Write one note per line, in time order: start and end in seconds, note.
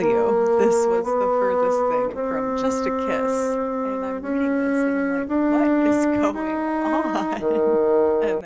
0.00 1.03 A#3
1.03 2.08 B3
2.14 4.22 C4
4.22 5.27 C#4
5.28 6.33 D4
6.33 7.39 D#4
7.40 8.41 D#3